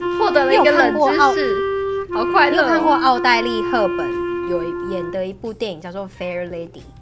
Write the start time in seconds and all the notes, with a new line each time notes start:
0.00 F4
1.03 G4
2.08 F4
2.59 E4
3.11 F4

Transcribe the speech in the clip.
获得了一个冷知识，好快乐、喔！你有看过奥黛丽·赫本 有演的一部电影叫做《Fair Lady》